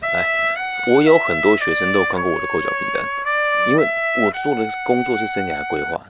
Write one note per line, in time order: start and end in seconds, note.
0.01 0.56 E5
0.56 1.06 F#5
1.06 1.60 E5
1.60 2.14 D5
2.16 3.24 C#5
3.24 3.78 D5
3.78 4.32 E5
4.33 5.95 F#5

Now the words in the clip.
来，我有很多学生都有看过我的扣缴凭单，因为我做的工作是生涯规划。